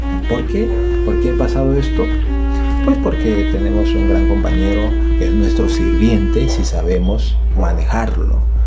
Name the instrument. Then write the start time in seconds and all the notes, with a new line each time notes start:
viola
0.01 C#4
0.23 D#4
0.47 F4
1.77 D#4
2.27 C#4
3.12 D#4
3.57 E4
4.44 D#4
4.89 E4